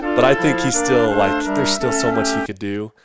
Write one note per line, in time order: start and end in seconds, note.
0.00 0.35 D4
0.00 0.36 F4
0.00 0.71 A4
0.00 1.43 F5
0.36 0.72 F3
0.36 0.71 E4
0.72 1.07 A#3
0.72 1.78 D4
0.72 1.08 D5
1.08 1.44 A3
1.08 1.43 C5
1.43 1.79 G3
1.43 1.78 A#4
1.43 2.46 E5
1.79 2.46 A3
1.79 2.46 C#4
1.79 2.13 A4
2.13 2.46 G4